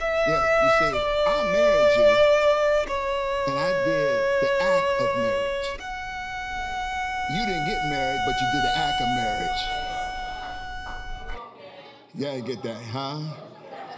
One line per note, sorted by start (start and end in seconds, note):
0.00 0.92 E5
0.92 2.86 D5
2.87 5.78 C#5
5.79 11.35 F#5